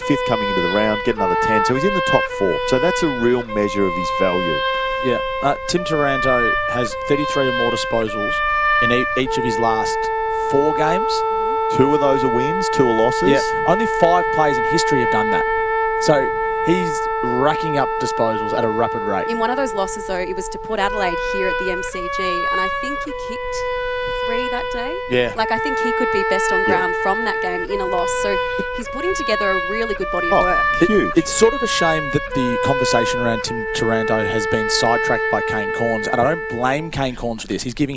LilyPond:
\new Staff \with { instrumentName = "oboe" } { \time 4/4 \tempo 4 = 52 b'4 a'8 c''8 b'4 c''4~ | c''4 d''4 c''4 d''4 | a'1~ | a'1~ |
a'2 b'4 cis''4 | b'2 a'2 | b'4 cis''4 d''4 cis''4 | b'4 a'2. | }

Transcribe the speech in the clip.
fifth coming into the round, get another 10. So he's in the top four. So that's a real measure of his value. Yeah. Uh, Tim Taranto has 33 or more disposals in e- each of his last four games. Two of those are wins, two are losses. Yeah. Only five players in history have done that. So he's racking up disposals at a rapid rate. In one of those losses, though, it was to Port Adelaide here at the MCG, and I think he kicked three that day. Yeah. Like, I think he could be best on ground from that game in a loss. So he's putting together a really good body of Oh, work. huge. It's sort of a shame that the conversation around Tim Taranto has been sidetracked by Kane Cornes, and I don't blame Kane Cornes for this. He's giving